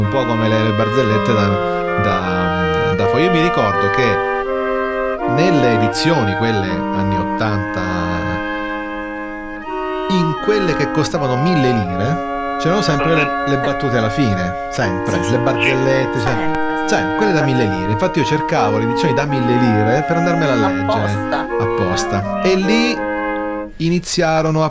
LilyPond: <<
  \new Staff \with { instrumentName = "flute" } { \time 4/4 \tempo 4 = 81 dis''2 f''4 g''4 | f''4 g''4 dis''4 f''4 | g''4 ais''4 gis''2~ | gis''4 ais''4 gis''4 fis''4 |
f''1 | gis''2 g''2 | ais''4 gis''16 ais''8. gis''8 fis''8 f''8 cis''8 | gis''4. g''16 f''16 dis''8 cis''8 c''4 | }
  \new Staff \with { instrumentName = "oboe" } { \time 4/4 c''2~ c''8 d''8 dis''4 | d''2 c''4 ais'4~ | ais'2 c''2~ | c''4 dis''2 c''4 |
cis''1 | ais'1~ | ais'2 gis'2~ | gis'4 cis''4 dis''8 g'8 gis'4 | }
  \new Staff \with { instrumentName = "clarinet" } { \time 4/4 dis'4 gis'2 ais'4~ | ais'4 g'2 f'4 | dis'1~ | dis'4 fis'4 dis'4 gis'4~ |
gis'1 | f'2 dis'2~ | dis'4 cis'4 dis'4 cis'4~ | cis'8 dis'8 f'4 ais8 dis'4. | }
  \new Staff \with { instrumentName = "bassoon" } { \time 4/4 gis4. g8 f4 dis4 | ais4 b4 c'4 d'4 | dis'4 g4 gis2~ | gis4 dis'4 c'4 gis4 |
cis'1 | d'2 dis'2~ | dis'4 ais4 c'4 cis'4~ | cis'8 c'8 ais8 gis8 g8 dis8 gis4 | }
>>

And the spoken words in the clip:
un po' come le, le barzellette da, da, da. Io mi ricordo che nelle edizioni, quelle anni 80, in quelle che costavano mille lire, c'erano sempre le, le battute alla fine, sempre, Sì, sì. le barzellette, cioè- Sempre, sempre. cioè, quelle da mille lire. Infatti io cercavo le edizioni da mille lire per andarmela a leggere Apposta. apposta. E lì iniziarono a